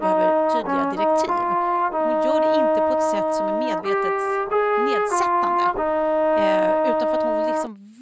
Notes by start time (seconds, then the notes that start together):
0.00 D#4
0.65 C#4
0.95 D#4
1.27 F4
1.91 D#4
3.84 G4
4.50 G#4
5.10 F4
5.76 D#4